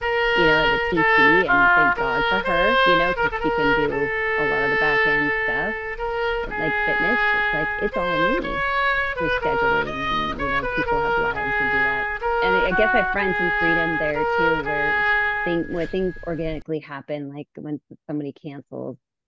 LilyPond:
\new Staff \with { instrumentName = "oboe" } { \time 4/4 \tempo 4 = 123 ais'2 a'4 f'4 | ais'4 c''4. ais'16 a'16 ais'4 | a'1~ | a'16 ais'4 gis'2~ gis'8.~ |
gis'16 c''4 cis''4. b'8 ais'8.~ | ais'16 dis''4 cis''8 b'8 ais'4 gis'8.~ | gis'4 ais'4 fis'4 gis'4~ | gis'4 ais'4 gis'2 | }